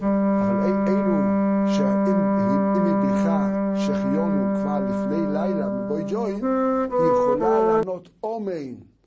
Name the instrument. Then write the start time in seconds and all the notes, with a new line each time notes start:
bassoon
0.00 G3
6.41 C4
6.88 B3
7.39 A3